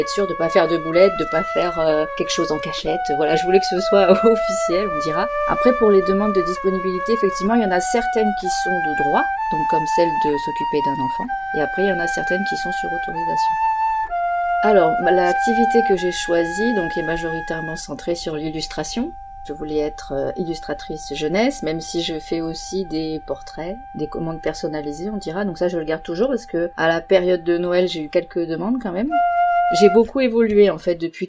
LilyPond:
\new Staff \with { instrumentName = "flute" } { \time 4/4 \tempo 4 = 64 cis''4 e''4 cis''4 fis''4 | e''4 d''2 cis''4 | fis''4 g''4 a''4 ais''4 | g''2 a''4 f''4 |
g''4 gis''2 g''4~ | g''1~ | g''1~ | g''2. f''4 | }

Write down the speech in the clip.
être sûre de pas faire de boulettes, de pas faire euh, quelque chose en cachette. Voilà, je voulais que ce soit officiel, on dira. Après pour les demandes de disponibilité, effectivement, il y en a certaines qui sont de droit, donc comme celle de s'occuper d'un enfant, et après il y en a certaines qui sont sur autorisation. Alors, l'activité que j'ai choisie, donc, est majoritairement centrée sur l'illustration. Je voulais être euh, illustratrice jeunesse, même si je fais aussi des portraits, des commandes personnalisées, on dira. Donc ça, je le garde toujours parce que à la période de Noël, j'ai eu quelques demandes quand même. J'ai beaucoup évolué en fait depuis